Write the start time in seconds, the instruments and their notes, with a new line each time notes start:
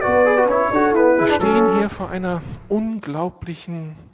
0.00 tuba B3, trombone F#4, horn B4, trumpet D5
0.25 trombone G#4
0.37 trombone F#4
0.45 tuba C#4, trombone E4, trumpet C#5
0.70 tuba D4, trombone F#4, horn A4
0.91 trombone B3, tuba E4, trumpet B4
1.16 trombone E4, horn G#4
1.29 trombone D4
1.39 tuba F#3, trombone C#4, trumpet A4, horn A4